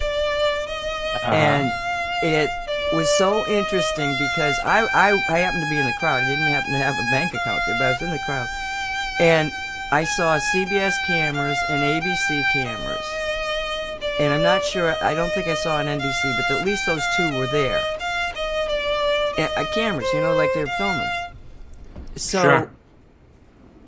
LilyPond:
\new Staff \with { instrumentName = "violin" } { \time 4/4 \tempo 4 = 90 d''4 dis''4 f''2 | d''4 dis''4 f''4 g''4 | gis''4 g''4 gis''4 f''4 | g''2. gis''4 |
g''4 f''4 g''4 dis''4~ | dis''4 d''4 dis''2 | f''4 g''8 f''8 dis''4 f''8 dis''8 | d''4 dis''4 c''4 f''4 | }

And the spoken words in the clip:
Uh-huh. and it was so interesting because I, I I happened to be in the crowd. I didn't happen to have a bank account there, but I was in the crowd, and I saw CBS cameras and ABC cameras, and I'm not sure. I don't think I saw an NBC, but at least those two were there. And, uh, cameras, you know, like they were filming. So Sure.